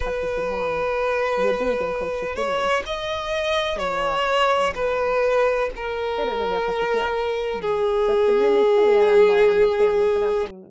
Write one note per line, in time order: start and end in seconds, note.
0.00 2.35 B4
2.35 2.83 C#5
2.86 3.78 D#5
3.78 4.73 C#5
4.74 5.69 B4
5.76 7.61 A#4
7.61 10.46 G#4